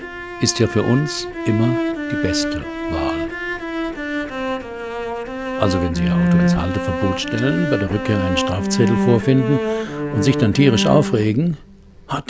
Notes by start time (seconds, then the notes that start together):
0.00 F4
1.33 E4
1.95 D4
2.62 E4
3.30 F4
3.59 E4
3.95 D4
4.29 C4
4.60 A#3
5.26 C4
5.94 F3
6.58 C4
7.21 D4
7.92 C4
8.54 G3
9.20 A3
9.86 D3
10.54 G3